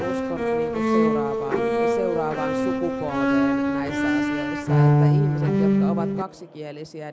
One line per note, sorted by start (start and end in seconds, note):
0.00 0.36 C4
0.36 0.74 A#3
0.74 1.52 A3
1.54 2.32 A#3
2.34 3.09 C4
3.09 3.86 C#4
3.89 4.66 D4
4.67 5.45 D3
5.45 6.22 G3